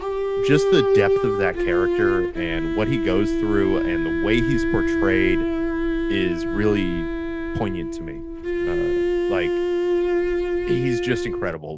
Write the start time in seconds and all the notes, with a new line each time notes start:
0.00 G4
1.54 F4
2.35 E4
8.43 F4